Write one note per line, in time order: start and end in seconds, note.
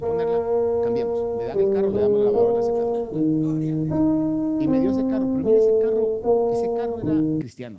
0.01 1.53 A#3
1.53 1.92 G3
1.93 2.32 G#3
2.33 3.11 A#3
3.11 3.89 D#3
3.90 4.66 D#4
4.66 5.43 C4
5.43 6.21 A3
6.23 7.01 A#3
7.02 7.41 D#3